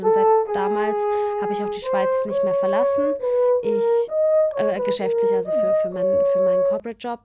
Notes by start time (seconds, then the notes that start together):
0.02 A4
0.46 G#4
1.82 C5
2.28 C#5
3.19 B4
3.62 A#4
4.08 D#5
4.52 C#5
4.76 B4
5.00 A#4
5.45 D#5
5.91 C#5